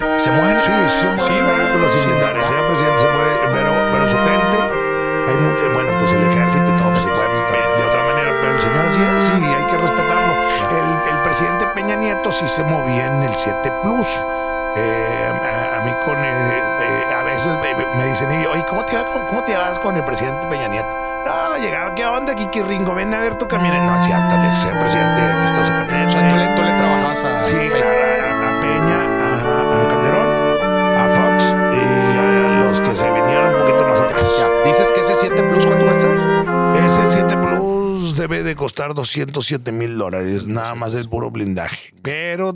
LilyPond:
<<
  \new Staff \with { instrumentName = "violin" } { \time 4/4 \tempo 4 = 51 g''4 f''8 dis''8 d''4 dis''4 | c''2 d''4 e''4 | f''4 g''2.~ | g''1~ |
g''1 | a''4 g''4 f''4 e''4~ | e''4 d''2 ais'4 | c''4 d''4 c''8. ais'16 gis'4 | }
  \new Staff \with { instrumentName = "trumpet" } { \time 4/4 ais'4 c''4 ais'2~ | ais'4 a'4 ais'2 | c''4 d''4 c''2~ | c''1~ |
c''1~ | c''4 ais'4 a'2~ | a'8 g'8 fis'4 a'4 g'4 | f'8 dis'8 f'4 g'4 f'4 | }
  \new Staff \with { instrumentName = "trombone" } { \time 4/4 dis'4 c'4 f'4 dis'8 f'8 | g'4 f'2 g'4 | f'2 e'2~ | e'1~ |
e'1 | f'8 e'8 d'8 cis'8 d'4. b8 | cis'4 a4 d'4. dis'8 | d'8 c'8 ais4 g4 c'4 | }
  \new Staff \with { instrumentName = "cello" } { \time 4/4 dis'8 cis'8 a4 ais4 g4 | dis4 f4 ais4 a8 g8 | a4 ais4 c'2~ | c'1~ |
c'1 | f4 e4 f8 g8 a4 | a,4 d4 fis4 g4 | a4 ais4 e4 f4 | }
>>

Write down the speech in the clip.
Se mueven. Sí, sí se mueve Sí, vehículos sin Sin blindar. El señor presidente se mueve, pero, pero su gente, hay mucho, bueno, pues el ejército y todo, pues se mueven está de, otra manera, pero el señor así es y hay que respetarlo. El, el presidente Peña Nieto sí se movía en el 7 Plus. Eh, a, a mí con eh, eh, a veces me, me dicen y, oye cómo te vas con cómo te vas con el presidente Peña Nieto no llegaba qué onda Kiki Ringo ven a ver tu camioneta no es cierto le señor presidente aquí está su camioneta O sea, y- tú le, tú le trabajabas a. Sí, a Peña. claro, a, a- Peña, a, a Calderón, a Fox y a los que se vinieron un poquito más atrás. Ya. Dices que ese 7 Plus, ¿cuánto cuesta? Ese 7 Plus debe de costar 207 mil dólares, nada más el puro blindaje, pero